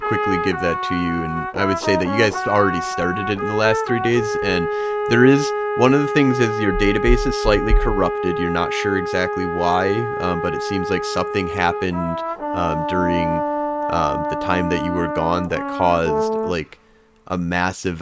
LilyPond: \new Staff \with { instrumentName = "trombone" } { \time 4/4 \tempo 4 = 116 gis'4 fis'2 e'8 dis'8 | cis'8 fis'2 gis'8 a'8 fis'8 | gis'1~ | gis'1~ |
gis'1~ | gis'2. e'4 | d'1~ | d'2 cis'4 a4 | }